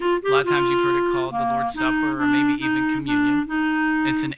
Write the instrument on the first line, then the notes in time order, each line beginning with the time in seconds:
clarinet
0.00 F4
0.22 G4
0.44 F4
1.30 A#3
1.74 D#4
2.16 D4
2.58 D#4
3.05 D4
3.46 D#4